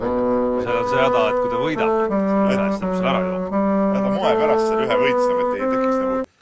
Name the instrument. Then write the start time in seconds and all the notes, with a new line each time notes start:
bassoon
0.00 B2
0.65 B3
1.75 A3
2.08 G3
2.81 F#3
3.50 G3
4.20 A3
4.87 B3
5.58 C4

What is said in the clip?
välja, välja seal on see häda, et kui ta võidab, vaata, selle ühe, siis ta peab selle ära jooma. ja ta moe pärast seal ühe võitis nagu, et ei tekiks nagu